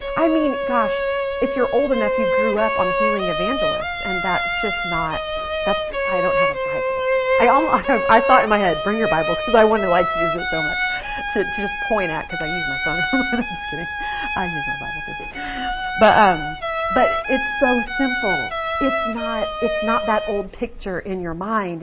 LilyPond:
\new Staff \with { instrumentName = "violin" } { \time 4/4 \tempo 4 = 94 cis''2. c''4 | cis''4 dis''4 f''2 | dis''4~ dis''16 cis''4 c''4.~ c''16~ | c''16 cis''4 dis''2 e''8.~ |
e''16 fis''4 gis''2 fis''8.~ | fis''4 gis''2. | fis''2 e''4 gis''4 | fis''4 e''4 dis''2 | }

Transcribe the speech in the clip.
I mean, gosh, if you're old enough, you grew up on healing evangelists, and that's just not. That's I don't have a Bible. I almost, I thought in my head, bring your Bible because I want to like use it so much to, to just point at because I use my phone for mine. I'm just kidding. I use my Bible too. But um, but it's so simple. It's not it's not that old picture in your mind.